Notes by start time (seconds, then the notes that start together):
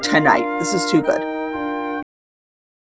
0.00 D4 F4 A#4 F5
1.01 D#4 G5
1.52 D4 F4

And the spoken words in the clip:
tonight. This is too good.